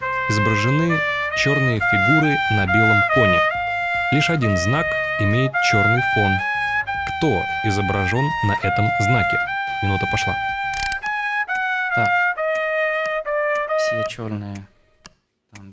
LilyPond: \new Staff \with { instrumentName = "trumpet" } { \time 4/4 \tempo 4 = 136 c''2 d''4 dis''4 | f''4 g''4 f''4 dis''4 | f''2 dis''2~ | dis''8 f''4 g''4 gis''4 g''8~ |
g''2~ g''8 ais''4 f''8~ | f''4. g''2~ g''8~ | g''4 gis''4 fis''4 f''4 | dis''2 d''4 dis''4 | }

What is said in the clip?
изображены черные фигуры на белом фоне. Лишь один знак имеет черный фон. Кто изображен на этом знаке? Минута пошла. Так. Все черные. Там